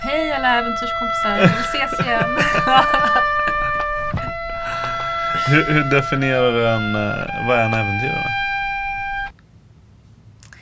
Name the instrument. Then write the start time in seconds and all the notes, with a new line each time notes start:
oboe
0.00 E5
2.06 D5
4.16 E5
6.20 F5
7.26 G5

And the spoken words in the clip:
Hej alla äventyrskompisar, vi ses igen. Hur, hur definierar du en, eh, vad är en äventyrare?